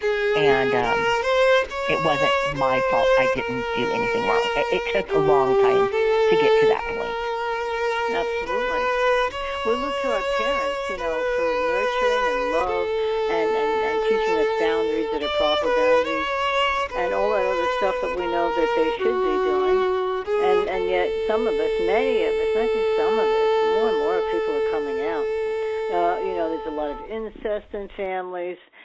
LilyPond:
\new Staff \with { instrumentName = "violin" } { \time 4/4 \tempo 4 = 71 gis'4 ais'8 c''8 cis''4 c''4 | ais'2 g'4 a'4 | ais'2 b'4 cis''4~ | cis''4 b'2 a'4~ |
a'2 d''8 b'8 cis''4 | b'4. ais'4 fis'4. | gis'8 a'2.~ a'8~ | a'1 | }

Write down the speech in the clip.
and um, it wasn't my fault. I didn't do anything wrong. It, it took a long time to get to that point. Absolutely. We look to our parents, you know, for nurturing and love and, and, and teaching us boundaries that are proper boundaries and all that other stuff that we know that they should be doing. And and yet some of us, many of us, not just some of us, more and more people are coming out. Uh, you know, there's a lot of incest in families,